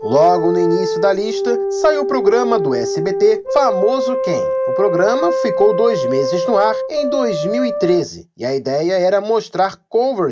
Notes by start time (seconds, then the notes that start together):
0.00 A4
1.16 G4
3.45 C5
6.94 D5